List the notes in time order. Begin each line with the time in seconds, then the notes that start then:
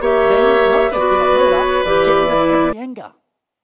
0.00 A#3 G4 C#5 E5
0.90 B3 B4 D5
0.97 F#4
1.38 C#5
1.84 E3 G4 D5
2.26 E4